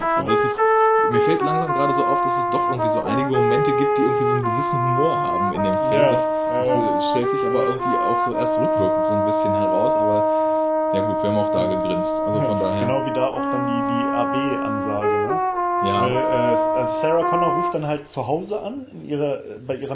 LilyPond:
\new Staff \with { instrumentName = "trombone" } { \time 4/4 \tempo 4 = 108 e'8 gis'8 a'4 gis'8 fis'8 f'4~ | f'4 dis'8 cis'8 gis'2 | f'2 dis'2 | d'4 g'4 f'4 dis'4~ |
dis'1~ | dis'1 | cis'2. gis'8 fis'8 | f'4 dis'2 f'4 | }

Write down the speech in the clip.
Also das ist, mir fällt langsam gerade so auf, dass es doch irgendwie so einige Momente gibt, die irgendwie so einen gewissen Humor haben in dem Film. Ja, das ja, das ja. äh, stellt sich aber irgendwie auch so erst rückwirkend so ein bisschen heraus, aber ja gut, wir haben auch da gegrinst. Also von daher. genau wie da auch dann die, die AB-Ansage, ne? Ja. Weil, äh, also Sarah Connor ruft dann halt zu Hause an, in ihrer, bei ihrer